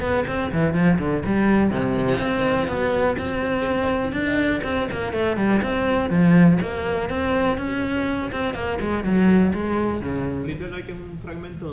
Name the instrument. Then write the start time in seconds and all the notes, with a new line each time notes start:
cello
0.00 B3
0.27 C4
0.52 E3
0.74 F3
0.98 D3
1.25 G3
1.70 C3
2.18 C4
2.67 B3
3.17 C4
4.12 D4
4.63 C4
4.92 A#3
5.12 A3
5.36 G3
5.62 C4
6.09 F3
6.61 A#3
7.09 C4
7.57 C#4
8.31 C4
8.54 A#3
8.80 G#3
9.04 F#3
9.54 G#3
10.00 C#3